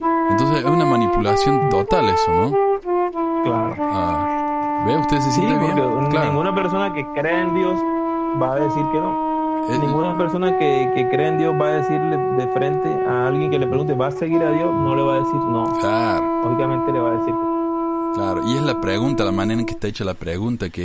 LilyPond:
\new Staff \with { instrumentName = "saxophone" } { \time 4/4 \tempo 4 = 97 e'4 f'4 g'4 a'4 | g'8 f'8 e'4 d'2~ | d'2.~ d'8. e'16~ | e'4.~ e'16 dis'2~ dis'16~ |
dis'8. fis'2.~ fis'16~ | fis'2. e'4~ | e'1~ | e'1 | }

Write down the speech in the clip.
Entonces es una manipulación total eso, ¿no? Claro. Ah, ¿Ve? ¿Usted se Sí, siente porque bien? Claro. ninguna persona que cree en Dios va a decir que no. Eh, Ninguna persona que, que cree en Dios va a decirle de frente a alguien que le pregunte, ¿va a seguir a Dios? No le va a decir no. Claro, Obviamente le va a decir que claro. Y es la pregunta, la manera en que está hecha la pregunta que